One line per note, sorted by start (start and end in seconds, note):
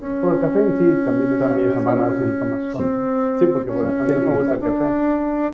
0.00 2.77 C#4
2.77 3.66 C4
3.66 4.59 C#4
4.60 5.52 D4